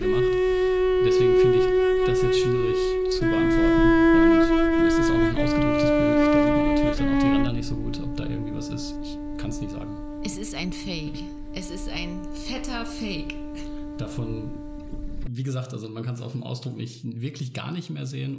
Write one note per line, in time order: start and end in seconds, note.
0.00 3.20 F#4
3.20 5.34 E4
5.35 6.95 D4
6.97 7.48 C#4
7.48 15.24 D4